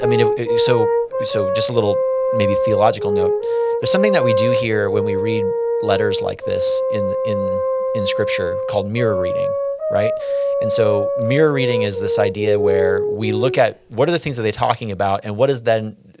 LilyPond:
\new Staff \with { instrumentName = "horn" } { \time 4/4 \tempo 4 = 141 gis'4 ais'4. c''8 cis''4 | c''2. gis'4 | ais'4 c''2 ais'4~ | ais'2. c''4~ |
c''1~ | c''4 cis''2 dis''4 | cis''2. b'4 | ais'4 gis'2 fis'4 | }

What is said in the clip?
I mean, if- so so just a little maybe theological note. There's something that we do here when we read letters like this in in in Scripture called mirror reading, right? And so mirror reading is this idea where we look at what are the things that they're talking about, and what does then